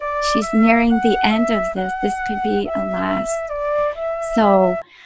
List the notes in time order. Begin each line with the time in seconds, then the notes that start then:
0.00 D5
0.41 E5
0.89 F#5
1.30 E5
1.75 F#5
2.64 E5
3.49 D5
3.94 E5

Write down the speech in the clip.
she's nearing the end of this. This could be a last. So